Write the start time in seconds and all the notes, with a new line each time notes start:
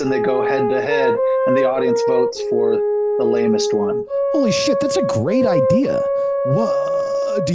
0.03 G#4
0.87 A#4
1.15 C5
1.75 A#4
2.35 G#4
4.07 C#5
5.24 C5
5.82 C#5